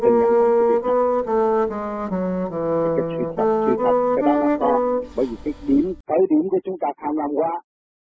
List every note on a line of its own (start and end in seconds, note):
0.00 0.81 A#3
0.81 1.23 B3
1.25 1.67 A3
1.69 2.09 G#3
2.09 2.49 F#3
2.49 3.32 E3
3.36 3.76 A3
3.76 4.18 B3
4.19 4.58 D4
4.58 5.00 B3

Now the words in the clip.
phải nhận lãnh cái việc này. Thì cái sự thật, sự thật, cái đó nó có. Bởi vì cái điểm, khởi điểm của chúng ta tham lam quá.